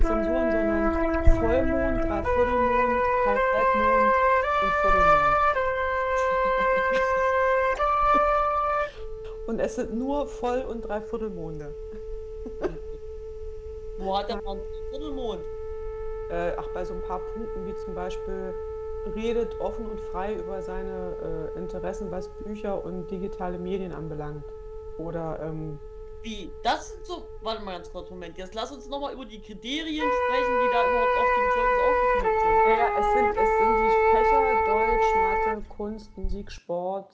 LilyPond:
\new Staff \with { instrumentName = "flute" } { \time 4/4 \tempo 4 = 54 e'2 b'4 c''4 | d''4 c''2 d''4 | a'1~ | a'1~ |
a'1~ | a'1~ | a'2. b'4~ | b'4 a'8 gis'8 a'2 | }